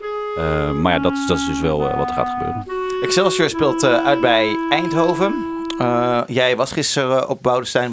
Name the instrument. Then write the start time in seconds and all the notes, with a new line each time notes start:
clarinet
0.00 G#4
0.86 C#4
1.76 B3
2.66 F#4
3.50 E4